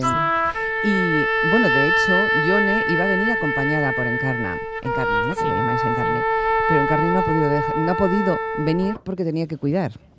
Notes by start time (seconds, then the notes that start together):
0.02 E4
0.53 A4
4.84 A#4
5.36 A4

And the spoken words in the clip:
Sí. Y bueno, de hecho, Yone iba a venir acompañada por Encarna, Encarni, ¿no? Que Sí, le llamáis Encarni. Pero Encarni no ha podido no ha podido venir porque tenía que cuidar.